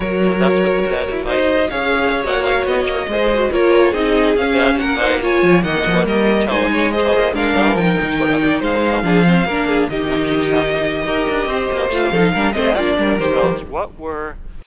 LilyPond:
<<
  \new Staff \with { instrumentName = "violin" } { \time 4/4 \tempo 4 = 141 cis''2. dis''4 | f''4~ f''16 fis''8 f''8 dis''4.~ dis''16~ | dis''16 cis''4 dis''4 f''4 fis''8.~ | fis''16 gis''4 fis''4 dis''4 gis''8.~ |
gis''16 dis''4 f''4 g''4.~ g''16~ | g''16 f''2. dis''8.~ | dis''1 | f''4. dis''8 d''4 c''4 | }
  \new Staff \with { instrumentName = "violin" } { \time 4/4 ais'2. c''4 | cis''2.~ cis''16 c''8.~ | c''16 ais'4 gis'2 ais'8 c''16~ | c''16 cis''4 dis''4 ais'4 c''8 cis''16~ |
cis''16 c''4 ais'2~ ais'8 d''16~ | d''16 c''4 gis'8 c''8 ais'8 gis'8 g'8.~ | g'2 ais'4 c''4~ | c''8 a'8 ais'8 c''8 f'8 ais'4. | }
  \new Staff \with { instrumentName = "viola" } { \time 4/4 fis'1 | gis'4~ gis'16 fis'2 gis'8 fis'16~ | fis'16 f'4 dis'4 cis'4. dis'16~ | dis'16 f'4 ais2 dis'8.~ |
dis'16 gis'4 d'4 dis'4.~ dis'16~ | dis'4~ dis'16 d'8 c'8 d'4 dis'8.~ | dis'2 g'2 | f'8 dis'8 d'8 c'8 d'4 g'4 | }
  \new Staff \with { instrumentName = "cello" } { \time 4/4 fis2 fis'8 e'8 dis'4 | cis'4~ cis'16 ais4 b8 ais8 gis8.~ | gis16 ais4 c'4 cis'4 ais8.~ | ais8. f8 dis8 f8 g4 gis8.~ |
gis8. ais8 gis8 g8 f8 dis4~ dis16~ | dis16 gis4 f4 ais4 dis8.~ | dis2 dis'8 d'8 c'8 ais8 | a8 f8 g8 a8 ais8 g8 dis8 f16 dis16 | }
>>